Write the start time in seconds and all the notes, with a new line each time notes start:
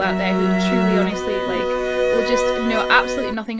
0.00 F#3 F#4 A#4 E5
1.08 B3 B4 D#5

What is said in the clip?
out there who truly honestly like will just know absolutely nothing